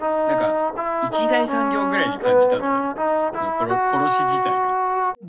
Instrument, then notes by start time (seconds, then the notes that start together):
trombone
0.00 D#4
0.76 E4
1.11 D#4
1.47 C#4
2.22 B3
2.59 C#4
2.96 D#4
3.33 E4
3.69 F#4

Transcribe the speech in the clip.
なんか一大産業ぐらいに感じたのでその殺殺し自体が。